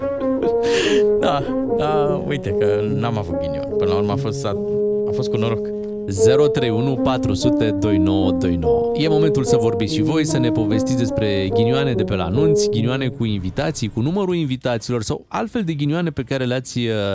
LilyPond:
\new Staff \with { instrumentName = "tuba" } { \time 4/4 \tempo 4 = 146 cis'8 c'8 ais4 gis4 cis'8 c'8 | ais8 gis8 fis4 gis4 cis4 | cis'4 gis4 cis4 gis4~ | gis2. a4 |
ais4 c'4 d'4 dis'4 | c'4 ais4 gis4 ais4 | dis4 dis'4 c'4 cis'4 | ais4 fis4 gis4 cis4 | }